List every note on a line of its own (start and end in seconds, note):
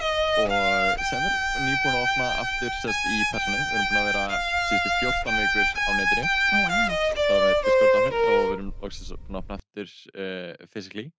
0.00 0.48 D#5
0.49 0.97 F5
0.97 2.87 G5
2.87 3.33 G#5
3.33 4.28 G5
4.28 5.24 F5
5.26 5.74 G5
5.75 6.22 G#5
6.22 6.69 G5
6.69 6.88 F5
6.88 7.12 D#5
7.16 7.63 D5
7.63 8.10 C5
8.10 8.58 A#4